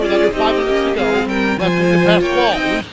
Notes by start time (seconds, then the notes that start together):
0.00 C#4 F4 G#4 D5
0.31 C4 D#4 G4 D#5
0.62 A#3 C#4
0.96 G#3 C4 G#4 F5
1.25 G3 A#4 G5
1.58 F3 F4 C5 G#5
2.20 A#3 C#5 G5
2.49 C4 D#4 D#5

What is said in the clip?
with under five minutes to go. Left wing to Pasquale. Loose